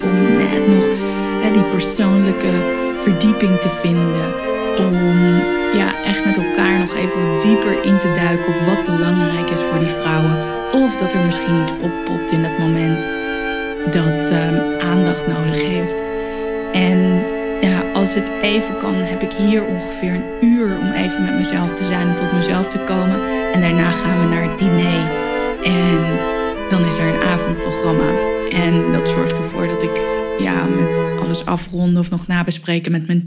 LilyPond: <<
  \new Staff \with { instrumentName = "violin" } { \time 4/4 \tempo 4 = 61 g'8 a'8 ais'4 c''4 d''4 | dis''4 f''4 g''8 gis''8 ais''4 | a''2 g''2 | a''4 g''4 fis''2 |
e''1~ | e''4 fis''4 g''4 e''4~ | e''4 f''4 e''4 d''4 | c''4 b'4 c''4 b'4 | }
  \new Staff \with { instrumentName = "violin" } { \time 4/4 d'4 g'4 f'2 | c''4 ais'2 c''4~ | c''4 d''2 c''8 ais'8 | a'1~ |
a'1~ | a'2 g'4. a'8 | b'4 a'4 g'8 a'8 b'4 | a'4 gis'4 a'4 gis'4 | }
  \new Staff \with { instrumentName = "viola" } { \time 4/4 ais8 c'8 d'4 c'4. ais8~ | ais8 a8 f'4 dis'8 f'8 g'4 | f'2. e'4~ | e'2 d'2 |
cis'1~ | cis'4 d'2 c'4 | b4 c'8 d'8 e'2~ | e'1 | }
  \new Staff \with { instrumentName = "cello" } { \time 4/4 g2 a4 ais4 | c'4 d'4 dis'4 e'4 | f'8 e'8 d'8 c'8 ais4 c'4 | cis'2 d'4 d4 |
a1~ | a4 d'4 b4 c'4 | gis4 a8 b8 c'4 gis4 | a4 e4 a4 e4 | }
>>